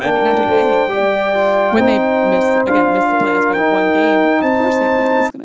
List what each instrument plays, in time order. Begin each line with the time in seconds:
0.00 tuba A#3, trombone D4, horn A#4, trumpet G5
0.47 tuba A3, horn C5
0.87 tuba G3, trombone G4
0.94 horn D5
1.33 trombone F4
1.76 tuba C4, trombone D#4, horn C5
2.66 tuba D4, trombone F4, trumpet F5
3.09 horn A#4
3.53 tuba D#4, trombone D#4, trumpet G5
4.41 tuba C4, horn C5, trumpet A5